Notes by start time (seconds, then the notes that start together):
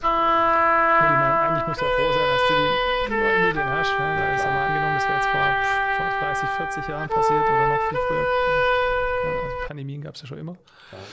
0.02 E4
1.77 B4
3.09 A4
3.55 G4
7.09 A4
7.93 B4